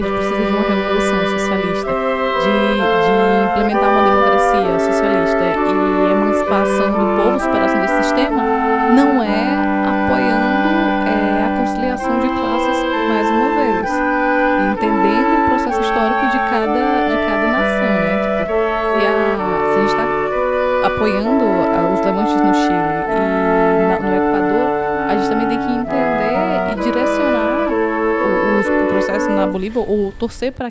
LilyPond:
<<
  \new Staff \with { instrumentName = "flute" } { \time 4/4 \tempo 4 = 65 d''2 e''4 f''4 | g''8 f''8 e''4 d''2 | e''4 fis''4 g''2~ | g''2 a''4 g''4 |
a''4 g''4 fis''8 e''4.~ | e''4 d''2 e''4 | fis''4 e''4 fis''2 | e''4 d''4 cis''4 b'8 cis''16 d''16 | }
  \new Staff \with { instrumentName = "oboe" } { \time 4/4 b'2 c''2 | d''4 a'2 b'8 a'8 | g'4 a'4 b'2~ | b'4 c''2 b'4 |
a'4 cis''4 d''2 | cis''4 a'4 b'4 a'4~ | a'1 | gis'8 ais'8 b'4 a'2 | }
  \new Staff \with { instrumentName = "clarinet" } { \time 4/4 g'2. a'4 | g'2 fis'4 g'8 f'8 | e'8 d'8 c'4 d'2~ | d'4 e'2 d'4 |
e'4 a'2 b'4 | a'8 g'8 fis'2 e'4 | d'4 cis'4 d'4 cis'4 | b4 e'2 fis'8 d'8 | }
  \new Staff \with { instrumentName = "bassoon" } { \time 4/4 g2 c'8 b8 a4 | b4 cis'4 d'4 g4 | c'8 b8 a4 g2~ | g4 c'8 b8 a4 b4 |
cis'4 a4 d'4 g4 | a4 d4 b4 cis'4 | d'4 a4 d2 | e8 fis8 gis4 a8 b8 d'8 b8 | }
>>